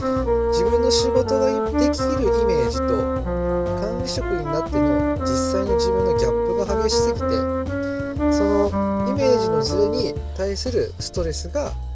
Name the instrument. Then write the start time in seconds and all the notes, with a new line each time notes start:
bassoon
0.00 C4
0.25 A#3
1.24 A3
1.71 D4
1.97 C4
2.23 A#3
2.72 C4
3.24 F3
4.19 F4
4.44 E4
4.71 D4
5.18 C4
5.66 A#3
6.67 A3
6.89 A#3
7.19 C4
7.66 C#4
8.17 D4
8.71 G3
9.18 A3
9.65 D3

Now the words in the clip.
自分の仕事ができるイメージと管理職になっての実際の自分のギャップが激しすぎてそのイメージのズレに対するストレスが